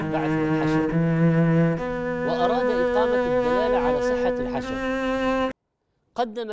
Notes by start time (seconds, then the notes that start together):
0.00 D#3
0.91 E3
1.77 B3
4.63 C4